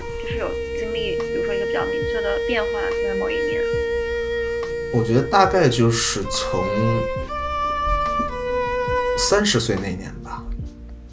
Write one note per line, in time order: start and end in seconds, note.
0.00 6.21 A#4
6.23 7.26 C5
7.27 8.29 D5
8.29 9.31 B4